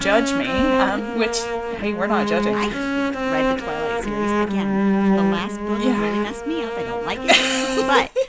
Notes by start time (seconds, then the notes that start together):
0.00 C#4
0.45 C4
0.88 A#3
1.82 G#3
2.72 C#4
3.13 C4
3.58 A#3
4.03 G#3
4.47 G3
5.38 G#3
6.27 A#3
7.16 C4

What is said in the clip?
judge me, um, which hey, we're not judging. I read the Twilight series again. The last book yeah. really messed me up. I don't like it, but